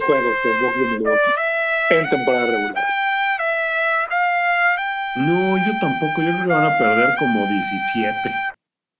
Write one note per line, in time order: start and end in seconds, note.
0.00 1.02 C5
1.04 1.36 D5
1.36 2.04 E5
2.04 2.72 F#5
2.75 3.38 G5
3.38 4.06 E5
4.10 4.77 F5
4.77 6.47 G5
6.48 7.16 F5
7.16 8.53 G5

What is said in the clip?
juegos los Bucks de Milwaukee en temporada regular. No, yo tampoco. Yo creo que van a perder como 17.